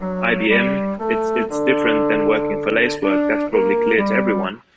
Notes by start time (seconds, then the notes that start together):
0.00 F#3
0.48 G3
0.98 A3
1.48 D3
3.00 D4
3.51 A#3
3.96 G3